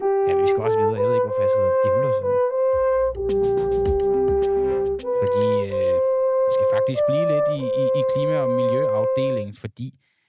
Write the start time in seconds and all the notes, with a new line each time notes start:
0.00 G4
0.62 A4
0.96 B4
1.27 C5
2.22 B4
2.50 C5
3.15 G4
5.02 B4
5.69 C5
6.94 D5
7.59 C5